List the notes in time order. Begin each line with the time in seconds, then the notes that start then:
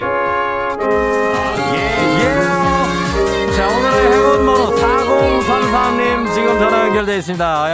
0.00 C#4 F4 G#4 C#5
0.77 G#3 C4 D#5
1.55 C#3 C#4 F5
1.93 D#3 C4
2.30 F3 C#4 C#5
3.11 G3 A#4 D#5
3.89 G#3 C4 G#4
4.66 A#3 C#4 C#5
5.05 D#4 G4
5.45 G#3 F4 G#4
6.23 D#4 C5
6.59 F#4